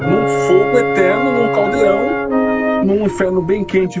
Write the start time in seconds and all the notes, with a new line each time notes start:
0.00 C#3 C#4 G#4 F5
1.72 C#4
2.29 C4 D#4 D#5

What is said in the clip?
num fogo eterno, num caldeirão, num inferno bem quente